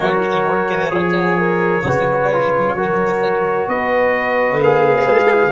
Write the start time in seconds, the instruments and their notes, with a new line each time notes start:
0.00 tuba F#3, trombone F#4, horn A#4, trumpet C#5
0.90 tuba F3, trombone G#4, horn G#4
1.38 horn A#4
1.84 tuba C#3, trombone F#4, horn B4
2.32 trombone F4
2.74 tuba F#3, trombone F#4, horn A#4
3.68 tuba B3, horn B4, trumpet D#5
4.59 tuba A#3, trombone G#4, trumpet F5
5.05 tuba G#3